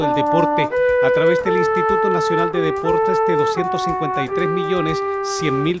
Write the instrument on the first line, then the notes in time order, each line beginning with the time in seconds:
trombone
0.00 D4
0.70 B4
1.44 A4
2.53 G4
2.84 A4
3.56 F#4
4.27 G4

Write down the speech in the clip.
del Deporte a través del Instituto Nacional de Deportes de 253 millones 100 mil